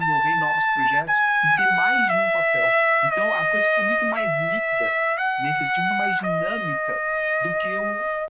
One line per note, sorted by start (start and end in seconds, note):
0.00 1.03 A5
1.06 1.57 G#5
1.57 2.09 F#5
2.09 3.10 E5
3.10 4.14 D#5
4.15 5.17 E5
5.17 6.21 F#5
6.22 8.28 D#5